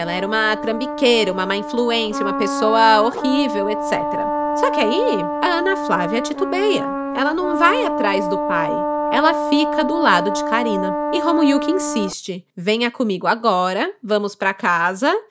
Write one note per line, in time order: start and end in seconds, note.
0.00 2.09 D4
2.09 3.14 C#4
3.19 6.33 D4
6.33 7.38 C#4
7.38 12.11 D4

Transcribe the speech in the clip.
ela era uma trambiqueira, uma má influência, uma pessoa horrível, etc. Só que aí a Ana Flávia titubeia. Ela não vai atrás do pai. Ela fica do lado de Karina. E Romuyuki insiste: venha comigo agora, vamos para casa